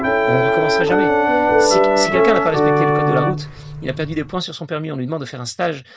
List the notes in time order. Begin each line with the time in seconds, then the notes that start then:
0.00 C#4 E4 A4 G5
0.88 D4 F#5
1.07 C#4
1.27 B3 B4
1.50 A3
1.69 G3 E5
2.10 A3 C#4 A4
2.52 D3 F#4 D5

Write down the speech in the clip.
on ne recommencerait jamais. Si, quelqu'un n'a pas respecté le code de la route, il a perdu des points sur son permis, on lui demande de faire un stage,